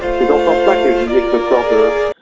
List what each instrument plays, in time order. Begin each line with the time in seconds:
0.00 cello A3, viola F4, violin C5 F5
1.06 cello A#3, violin A#4 D5
1.61 viola G#4